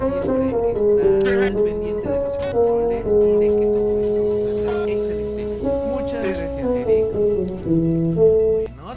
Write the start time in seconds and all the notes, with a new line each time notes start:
0.00 C#4
0.27 C4
0.52 A#3
0.74 G#3
1.01 G3
1.53 G#3
2.04 C#4
2.53 A#3
3.04 G#3
5.63 C#4
6.62 B3
6.85 A3
7.13 G#3
7.35 F#3
7.65 E3
8.15 A3